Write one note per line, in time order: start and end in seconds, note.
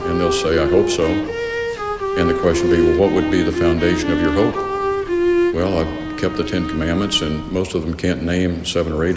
0.00 0.50 G4
0.50 0.99 F4
0.99 1.24 D#4
1.27 1.76 A#4
1.76 1.98 G#4
1.98 2.49 G4
2.51 3.02 F4
3.02 3.52 D#4
3.53 3.77 F4
3.77 4.02 D#4
4.02 4.52 D4
4.54 5.04 G4
5.07 5.53 F4
5.53 7.55 D#4